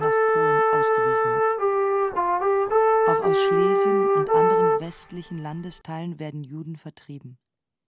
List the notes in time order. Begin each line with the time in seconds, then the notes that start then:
0.00 A4
1.58 G4
2.15 F4
2.40 G4
2.70 A4
3.22 G4
4.28 A4